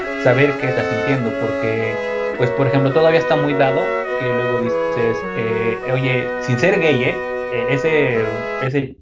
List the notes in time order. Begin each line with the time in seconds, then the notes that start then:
0.00 C#4 G#4 C#5 E5
0.58 C4 A4 D#5 F#5
1.17 C#4 G#4 C#5 E5
1.77 G#3 B4
2.35 A#3 F#4 C#5
2.89 B3 B4 D#5
3.48 A#3 C#5 E5
4.04 B3 B4 D#5
4.62 E3 G#4 C#5
5.21 F#3 F#4 A#4
5.80 B2 B4 D#5
7.53 B3
7.84 A#3
8.11 G#3 G#4 E5